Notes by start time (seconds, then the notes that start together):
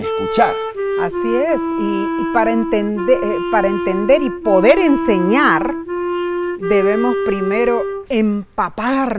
0.00 A4
0.74 G4
1.10 F4
1.44 E4
2.94 F4
4.41 E4
5.84 F4
6.59 G4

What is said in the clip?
escuchar. Así es, y, para, entender, eh, para entender y poder enseñar, debemos primero empapar